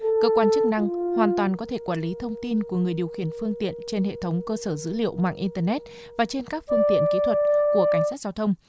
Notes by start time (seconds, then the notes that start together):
0.00 A4
0.77 F4
1.51 A#4
6.68 D5